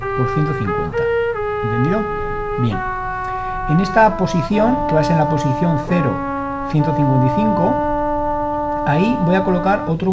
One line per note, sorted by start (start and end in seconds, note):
0.00 0.66 G4
0.66 0.89 G#4
0.92 1.34 A#4
1.34 2.69 G#4
2.71 4.06 F#4
4.06 4.52 E4
4.52 5.87 D4
5.89 6.77 C#4
6.77 9.92 D4